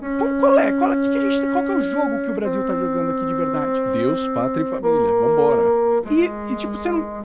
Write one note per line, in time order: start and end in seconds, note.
0.00 2.40 C#4
2.42 4.82 C4
4.82 6.02 A#3
6.04 7.24 G#3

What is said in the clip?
como- qual é? Qual, que que a gente, qual que é o jogo que o Brasil tá jogando aqui de verdade? Deus, pátria e família. Vambora. E, e, tipo, você não